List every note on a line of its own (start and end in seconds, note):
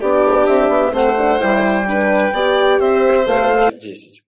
0.00 0.48 B3
0.00 0.90 D4
0.00 0.93 G4
0.00 0.46 D5
0.46 0.68 C4
0.46 0.93 E5
0.68 0.91 B3
0.90 1.40 A3
0.90 1.13 C4
0.90 1.86 C5
0.90 1.41 F#5
1.17 1.38 D4
1.38 2.32 G3
1.38 1.85 E4
1.38 2.79 G5
1.87 2.33 D4
1.87 2.33 B4
2.32 2.79 B3
2.32 3.25 G4
2.32 2.79 D5
2.79 3.26 C4
2.79 3.69 C5
2.79 3.26 E5
3.25 3.69 A3
3.25 3.69 A4
3.25 3.69 F5